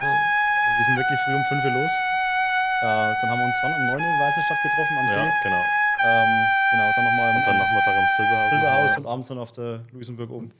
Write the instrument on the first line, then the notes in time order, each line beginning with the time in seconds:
trumpet
0.00 G#5
0.97 F#5
3.97 G#5
5.97 G5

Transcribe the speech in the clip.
Also die sind wirklich früh um 5 Uhr los. Äh, dann haben wir uns wann um 9 Uhr in Weißenstadt getroffen am See. Ja, genau. Ähm, genau, dann nochmal Und dann Nachmittag am Silberhaus. Silberhaus und abends dann auf der Luisenburg oben.